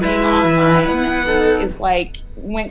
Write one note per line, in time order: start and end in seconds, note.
0.00 0.43 G#3
0.00 1.25 E4
0.00 1.25 B4
0.00 0.85 E5
0.43 0.85 E3
0.85 1.69 B3
0.85 1.68 F#5
1.25 1.68 D#4
1.25 1.67 A4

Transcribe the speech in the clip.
being online is like when